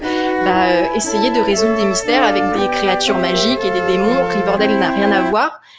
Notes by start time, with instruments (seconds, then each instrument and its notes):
0.00 tuba D#4, cello F#4, saxophone B4, flute F#5
0.52 cello E4, tuba E4, flute G#5
1.03 tuba C#4, saxophone A4, flute A5
1.30 saxophone B4
1.51 tuba A3, cello A4, saxophone C#5, flute E5
2.05 tuba D4, saxophone D5, flute F5
2.56 tuba B3, cello G4, flute G5
3.04 tuba C4, saxophone C5, flute E5
3.30 tuba A#3
3.56 tuba A3, cello A4, flute F5
3.82 tuba G3
4.07 tuba F3
4.57 tuba C4, cello E4, flute G5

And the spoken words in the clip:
bah, essayait de résoudre des mystères avec des créatures magiques et des démons. Riverdale n'a rien à voir.